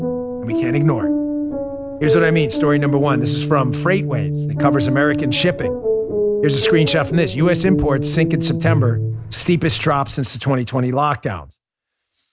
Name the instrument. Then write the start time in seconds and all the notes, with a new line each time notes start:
tuba
0.00 B3
0.49 E4
0.99 D4
1.51 C#4
2.02 A3
2.53 D4
3.03 D3
4.56 D4
5.33 C#4
5.60 B3
5.82 A3
6.09 G#3
6.61 A3
6.85 C#4
7.10 F#3
7.37 E3
7.64 D3
8.13 E3
8.64 A2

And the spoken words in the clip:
and we can't ignore it. Here's what I mean. Story number one. This is from FreightWaves that covers American shipping. Here's a screenshot from this U.S. imports sink in September, steepest drop since the 2020 lockdowns.